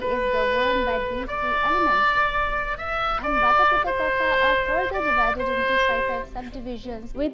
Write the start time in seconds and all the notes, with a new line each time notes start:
0.00 B4
1.27 D5
2.77 E5
3.23 D5
3.86 C5
4.93 D5
5.38 C5